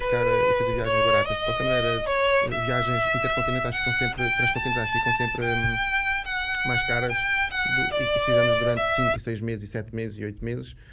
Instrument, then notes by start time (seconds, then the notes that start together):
violin
0.00 B4
0.84 C#5
1.25 D#5
2.06 C#5
2.51 E5
3.72 F#5
4.17 G5
4.55 A5
5.41 G5
6.24 F#5
7.08 G5
7.50 F#5
7.91 D5
8.76 E5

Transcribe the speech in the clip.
ficar, e fazer viagens baratas. De qualquer maneira, viagens intercontinentais ficam sempre, transcontinentais ficam sempre hum, mais caras do, e, se fizermos durante 5, 6 meses, 7 meses e 8 meses,